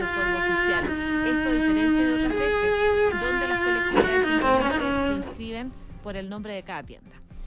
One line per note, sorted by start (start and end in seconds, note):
0.00 0.84 F4
0.87 2.30 D#4
2.30 3.11 G#4
3.11 3.95 F4
4.02 4.23 F#4
4.23 4.42 D#4
4.42 4.61 C4
4.61 4.70 C#4
4.70 4.80 D#4
4.80 5.22 C#4